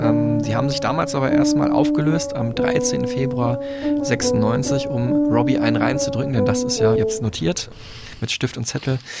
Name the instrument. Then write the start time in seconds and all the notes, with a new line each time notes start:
tuba
0.00 D4
0.42 C#4
1.28 D4
2.09 C#4
2.56 B3
3.41 C#4
3.82 D4
3.98 C#4
4.21 B3
4.65 C#4
5.06 D4
5.92 C#4
6.36 B3
6.77 A3